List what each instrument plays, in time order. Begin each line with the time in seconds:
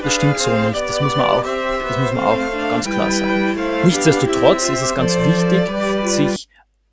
0.00 cello D4, viola G#4, violin B4 F5
0.37 cello C4, violin C5
0.71 cello B3, viola G4, violin D5
1.43 cello C4, violin C5 E5
1.82 cello B3
2.12 cello A3, viola C4, violin F5
2.53 viola D4
2.84 cello G3, viola E4, violin B4 G5
3.54 cello A3, violin C5 F5
3.89 cello B3, viola D4, violin G4
4.24 cello C4, viola E4, violin E5
4.57 viola F4, violin C5
4.80 viola G4
4.97 cello F3, viola A4, violin D5
5.66 cello G3, viola G4, violin B4
6.02 viola F4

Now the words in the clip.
Das stimmt so nicht. Das muss man auch, das muss man auch ganz klar sagen. Nichtsdestotrotz ist es ganz wichtig, sich